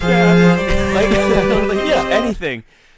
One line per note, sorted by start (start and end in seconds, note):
0.00 0.58 F3
0.00 0.57 G#4
0.00 1.15 C5
0.00 0.56 F5
0.56 1.73 G3
0.56 2.31 G4
0.56 1.71 D5
1.15 1.73 B4
1.73 2.31 C4
1.73 2.31 C5
1.73 2.30 D#5